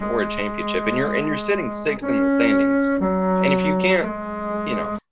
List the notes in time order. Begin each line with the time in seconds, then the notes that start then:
0.00 G#3
2.01 C#4
3.00 F#3
4.01 G#3